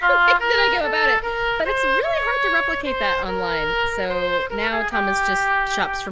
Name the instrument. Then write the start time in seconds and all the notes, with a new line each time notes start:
oboe
0.01 F4
0.39 A#4
0.83 A4
1.22 A#4
1.64 C5
2.03 C#5
2.84 C5
3.27 A#4
4.08 C5
4.49 A#4
4.71 G#4
4.91 G4